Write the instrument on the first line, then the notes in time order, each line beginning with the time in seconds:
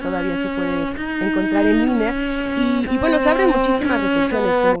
cello
0.00 C#4
0.96 D#4
1.87 C#4
2.87 C4
3.84 C#4
4.30 B3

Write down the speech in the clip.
todavía se puede encontrar en línea. Y, bueno, se abren muchísimas reflexiones, como